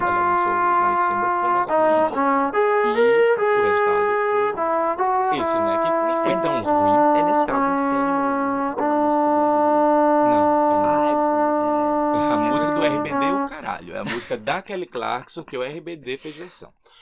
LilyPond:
\new Staff \with { instrumentName = "trombone" } { \time 4/4 \tempo 4 = 142 f'1 | dis'4 cis'4 gis'4 ais'4 | gis'2~ gis'8. e'4 fis'16~ | fis'8. e'2. d'16~ |
d'4.~ d'16 cis'2~ cis'16~ | cis'8. d'2.~ d'16~ | d'1~ | d'2. cis'4 | }